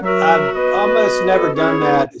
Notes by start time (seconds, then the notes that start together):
0.00 F#3 F#4 A#4 E5
0.54 B3 B4 D#5
1.29 A4
1.54 C#4 E4 G#4 C#5
1.78 B3 D#4